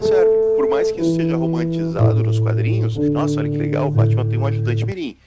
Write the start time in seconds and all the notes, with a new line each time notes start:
0.00 A3
0.97 E3
1.97 A2
2.95 D3
3.93 A2